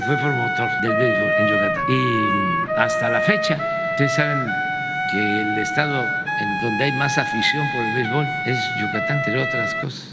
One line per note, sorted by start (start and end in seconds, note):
0.00 0.87 F#5
0.87 1.75 D#5
1.75 2.65 C#5
2.67 3.57 D#5
3.58 4.46 E5
4.46 6.25 F#5
6.25 8.04 G#5
8.04 8.93 F#5
8.93 9.83 E5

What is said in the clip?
fue promotor del béisbol en Yucatán. Y hasta la fecha, ustedes saben que el estado en donde hay más afición por el béisbol es Yucatán, entre otras cosas.